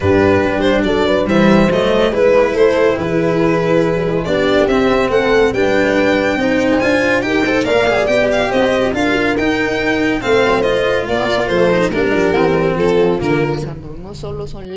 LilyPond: <<
  \new Staff \with { instrumentName = "violin" } { \time 4/4 \tempo 4 = 141 b'4. c''8 d''4 e''4 | dis''4 b'4 c''4 b'4~ | b'2 d''4 e''4 | fis''4 g''2. |
gis''4 g''4 f''4 g''8 f''8 | dis''4 f''4 g''2 | f''4 dis''4 d''4 c''4 | ais'2 a'4 ais'4 | }
  \new Staff \with { instrumentName = "horn" } { \time 4/4 g'2 a'8 b'8 c''4~ | c''4 b'4 a'4 gis'4~ | gis'2 g'2 | a'4 b'2 c''4~ |
c''4 ais'8 c''8 d''2 | c''4 ais'2. | c''2 ais'4 a'4 | g'2 f'2 | }
  \new Staff \with { instrumentName = "cello" } { \time 4/4 d'2. g4 | a4 e'2.~ | e'2 d'4 c'4~ | c'4 d'2 dis'4 |
f'4 g'8 a'8 ais'8 gis'8 g'4~ | g'4 f'4 dis'2 | c'4 f'2~ f'8 dis'8 | d'4 c'2 ais4 | }
  \new Staff \with { instrumentName = "tuba" } { \time 4/4 g,4 g4 fis4 e4 | fis4 gis4 a4 e4~ | e2 b4 c'4 | a4 g2 c'4 |
d'4 dis'4 ais4 b4 | c'4 d'4 dis'2 | a2 ais4 f4 | g8 f8 e4 f4 d4 | }
>>